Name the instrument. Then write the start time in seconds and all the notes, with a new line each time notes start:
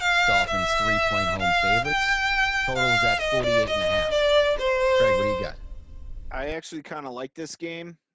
violin
0.00 F5
0.47 E5
1.39 F5
1.84 G5
2.75 F5
3.19 D#5
3.43 D5
3.67 D#5
4.11 D5
4.58 C5